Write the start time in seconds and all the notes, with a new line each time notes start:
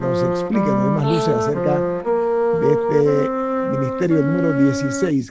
0.00 F3
0.52 G3
1.01 A3
1.53 F3
2.03 A#3
3.04 C4
4.08 C#4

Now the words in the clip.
nos explique, nos dé más luces acerca de este ministerio número 16